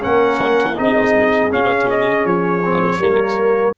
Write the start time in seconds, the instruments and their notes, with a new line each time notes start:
0.00 tuba A#3, trombone C#4, horn A#4, trumpet F#5
0.75 tuba C4, trombone D#4, horn G#4, trumpet D#5
1.51 trombone C#4, tuba C#4, trumpet F5
1.89 trumpet D#5
2.25 tuba F3, trumpet C#5
2.64 trombone C4
2.98 tuba G3, trombone A#3, horn A#4